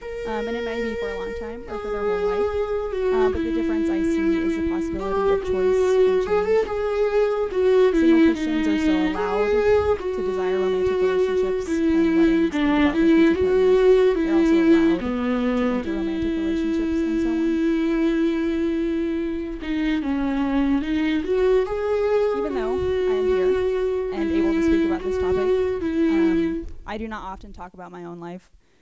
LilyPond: \new Staff \with { instrumentName = "viola" } { \time 4/4 \tempo 4 = 72 ais'2 gis'4. fis'8 | e'2 g'8 fis'4 gis'16 a'16 | gis'4 fis'8 e'8 dis'4 gis'4 | fis'2 e'4 d'8 e'8 |
fis'4 e'4 b4 e'4~ | e'2.~ e'8 dis'8 | cis'4 dis'8 fis'8 gis'4 fis'4~ | fis'4 e'4 fis'4 e'4 | }